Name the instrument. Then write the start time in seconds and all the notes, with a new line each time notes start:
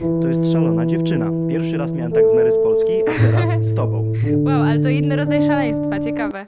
tuba
0.00 E3
2.10 A3
3.17 A2
4.22 D3
5.24 D4